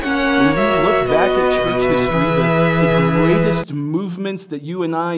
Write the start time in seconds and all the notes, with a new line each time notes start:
0.00 A#3 C#4 C#5 F#5
0.55 F#4 E5
1.06 B3 B4 D#5
1.59 B2
1.81 E5
2.08 E3 G#4